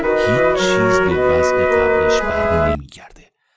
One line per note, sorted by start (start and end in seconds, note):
0.00 0.27 D#3
0.00 2.19 F#4
0.00 0.57 B4
0.00 0.54 D#5
0.33 0.59 E3
0.54 1.13 F#3
0.54 1.10 A#4
0.54 1.09 C#5
1.10 1.68 B3
1.10 2.73 B4
1.10 2.23 D#5
1.68 2.21 A#3
2.19 2.75 G#3
2.19 2.73 G#4
2.19 2.75 E5